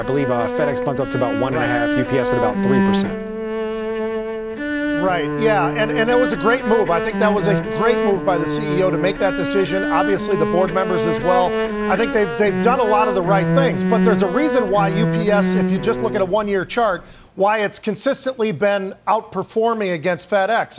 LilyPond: \new Staff \with { instrumentName = "cello" } { \time 4/4 \tempo 4 = 118 b2 cis'4 d'4 | b4 g4 a2~ | a4 d'4 d2 | d'8 cis'8 b8 a8 g8 e8 a4 |
d2 cis'4 d'4 | gis4 a4 b8 a8 gis8 cis'8 | ais8 fis8 b4 e4 fis4 | b4 e4 fis4 b,4 | }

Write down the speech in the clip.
I believe uh, FedEx bumped up to about one and a half. UPS at about three percent. Right. Yeah. And, and it was a great move. I think that was a great move by the CEO to make that decision. Obviously, the board members as well. I think they've, they've done a lot of the right things. But there's a reason why UPS, if you just look at a one year chart, why it's consistently been outperforming against FedEx.